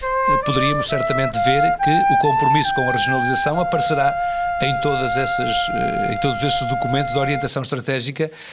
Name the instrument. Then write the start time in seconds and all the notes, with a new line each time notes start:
flute
0.01 C5
0.42 D5
0.88 E5
1.33 F5
1.78 G5
2.22 A5
2.64 G5
3.53 F5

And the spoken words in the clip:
eh, poderíamos certamente ver que o compromisso com a regionalização aparecerá em, todas essas, eh, em todos esses documentos de orientação estratégica